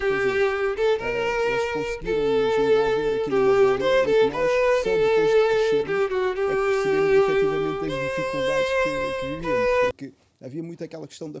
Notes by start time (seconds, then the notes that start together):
0.00 G4
0.76 A4
0.98 A#4
2.05 A4
3.29 G4
3.80 C5
4.05 A4
4.33 B4
4.83 A4
5.86 G4
6.10 F#4
6.35 G4
7.87 C5
9.43 B4